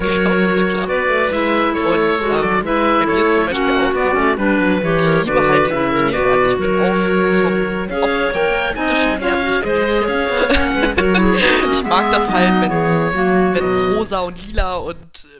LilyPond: <<
  \new Staff \with { instrumentName = "oboe" } { \time 4/4 \tempo 4 = 137 cis''2 d''4 e''4 | cis''4. d''8 e''4 cis''4 | fis''4 d''4 b'4 cis''4 | d''4 e''4 d''4 cis''4~ |
cis''2 f''4 g''4 | gis''4 f''4 dis''4 f''4 | fis''4 cis''4 dis''4 e''4 | dis''4 cis''2 dis''4 | }
  \new Staff \with { instrumentName = "clarinet" } { \time 4/4 ais'2 b'2 | a'2 b'4 a'4 | fis'2 b'4. ais'8 | b'4. ais'8 b'4 ais'4~ |
ais'2 cis''2 | dis''4 cis''4 c''4 cis''4~ | cis''8 b'8 ais'8 gis'8 fis'4 gis'4 | dis'4 gis'4 fis'2 | }
  \new Staff \with { instrumentName = "clarinet" } { \time 4/4 fis'2. e'4~ | e'4 fis'4 e'2 | cis'4 b8 cis'8 d'4 g'4 | fis'4 e'4 fis'2~ |
fis'2 gis'4 ais'4 | dis'4 f'8 fis'8 gis'2 | cis'4 fis'8 e'8 dis'8 cis'8 b4~ | b2 ais4 fis4 | }
  \new Staff \with { instrumentName = "cello" } { \time 4/4 fis2 b8 a8 gis4 | a4 gis8 fis8 gis4 a4 | ais4 b8 a8 g8 fis8 e4 | d4 cis4 b,4 fis4~ |
fis2 cis'4 ais4 | c'4 cis'4 gis4 cis'8 b8 | ais8 gis8 fis4 b8 ais8 gis4 | fis4 e4 fis4 b,4 | }
>>